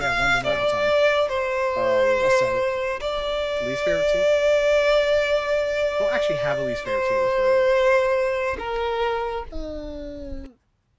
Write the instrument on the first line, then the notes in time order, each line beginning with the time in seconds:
violin
0.00 F5
0.43 D5
1.28 C5
3.00 D5
6.85 C5
8.58 A#4